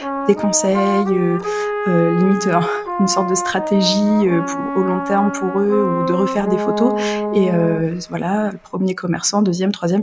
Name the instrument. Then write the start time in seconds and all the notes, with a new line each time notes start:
trombone
0.00 C#4
0.35 D#4
0.74 F4
1.05 G4
1.43 G#4
2.85 F4
3.55 D#4
4.27 C#4
5.68 C4
6.42 G#3